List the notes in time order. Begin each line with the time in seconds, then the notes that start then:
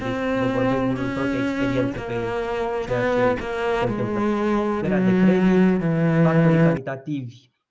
0.00 C4
0.96 C#4
1.97 A#3
2.88 B3
3.39 A#3
3.88 G#3
4.84 F#3
5.80 E3